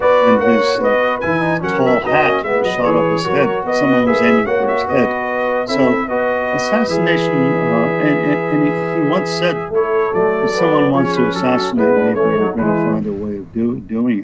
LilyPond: <<
  \new Staff \with { instrumentName = "trumpet" } { \time 4/4 \tempo 4 = 148 d''4 fis''4 dis''4 gis''4 | fis''8 e''8 dis''4 e''8 dis''8 cis''4~ | cis''4 dis''4 e''4 fis''8 e''8 | dis''2 e''4 dis''4~ |
dis''4 e''2.~ | e''1 | cis''4 d''2 cis''8 b'8 | a'4 b'4 cis''4 b'4 | }
  \new Staff \with { instrumentName = "horn" } { \time 4/4 b'4 cis''4 b'2 | ais'4 fis'4 b'2 | ais'4 b'2 cis''4 | b'2 a'4 b'4~ |
b'1~ | b'1 | a'2. gis'4 | fis'4 e'8 d'8 cis'8 dis'8 e'4 | }
  \new Staff \with { instrumentName = "trombone" } { \time 4/4 fis'2. e'8 dis'8 | cis'4 dis'8 cis'8 b4 gis'4 | fis'2 gis'4 fis'4~ | fis'2 e'4 fis'4~ |
fis'4 gis'2.~ | gis'1 | e'4 a4 b4 cis'4~ | cis'4 b4 e8 fis8 gis4 | }
  \new Staff \with { instrumentName = "tuba" } { \time 4/4 b4 ais4 b4 e4 | fis4 b8 ais8 gis8 fis8 e4 | fis4 b4 ais8 gis8 ais4 | b2 c'4 b4~ |
b4 e2.~ | e1 | a4 fis2 f4 | fis4 gis4 a4 e4 | }
>>